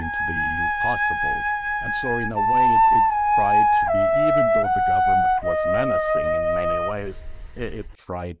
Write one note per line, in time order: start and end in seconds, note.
0.00 2.31 G#5
2.35 3.10 A5
3.10 3.87 G#5
3.87 4.63 E5
4.63 5.40 F#5
5.41 6.95 D#5